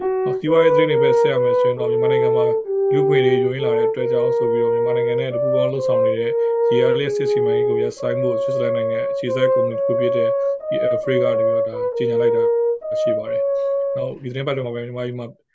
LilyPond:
\new Staff \with { instrumentName = "horn" } { \time 4/4 \tempo 4 = 136 fis'4 b'4 ais'4 b'4 | a'2 g'2 | a'4 ais'2. | d''4 c''4 ais'2 |
gis'2 cis''2~ | cis''4 c''4 cis''2 | dis''4 cis''4. b'8 ais'4~ | ais'4 dis''4 cis''2 | }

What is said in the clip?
နောက်စီးပွားရေးသတင်းတွေပဲဆက်ရမယ်ဆိုရင်တော့မြန်မာနိုင်ငံမှာလူခွေတွေယိုရင်းလာတဲ့အတွက်ကြောင့်ဆိုပြီးတော့မြန်မာနိုင်ငံနဲ့တပူပေါင်းလှုပ်ဆောင်နေတဲ့ GRLS စစ်စီမံကိန်းကိုရပ်ဆိုင်းဖို့ဆွစ်ဇာလန်နိုင်ငံအခြေစိုက်ကုမ္ပဏီတစ်ခုဖြစ်တဲ့ ဒီ Africa ကနေပြီးတော့ဒါကြီးညာလိုက်တာ ရှိပါတယ်။နောက်ဒီသတင်းပတ်တွေမှာပဲမြန်မာပြည်မှာ